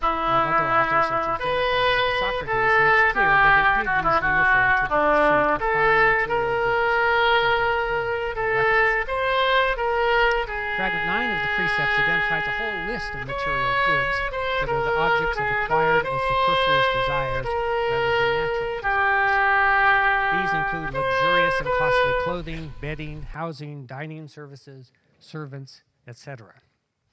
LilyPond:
\new Staff \with { instrumentName = "oboe" } { \time 4/4 \tempo 4 = 86 e'2 b'4. a'8~ | a'8 g'4 fis'16 e'16 fis'4 d'4 | a'4 ais'2. | a'4 c''4 ais'4 gis'4~ |
gis'2. cis''4~ | cis''8 c''8 ais'4 gis'8 ais'8 c''4~ | c''4 ais'2 g'4~ | g'2 c''4 b'4 | }